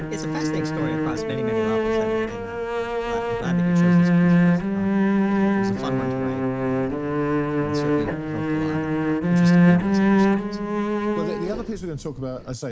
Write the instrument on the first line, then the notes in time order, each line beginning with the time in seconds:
cello
0.00 D#3
1.15 A3
2.28 A#3
3.44 F3
4.60 G3
5.75 C3
6.90 D3
8.10 D#3
9.22 F3
9.81 G3
10.37 G#3